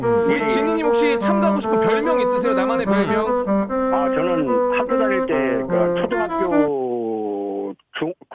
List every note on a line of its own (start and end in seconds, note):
0.02 0.38 A#3
0.38 0.78 A3
0.82 1.20 A#3
1.20 1.60 G3
1.62 2.02 A3
2.02 2.42 B3
2.42 2.83 C4
2.85 3.05 G3
3.06 3.24 A3
3.24 3.44 B3
3.45 3.66 G3
3.68 4.45 C4
4.45 4.86 B3
4.87 5.28 C4
5.29 5.67 C3
5.67 6.08 F3
6.10 6.28 F4
6.28 6.48 E4
6.50 6.68 D4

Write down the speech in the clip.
음, 우리 예, 예. 진희님 혹시 참가하고 싶은 별명 있으세요? 나만의 별명? 아, 저는 학교 다닐 때, 그, 초등학교, 중,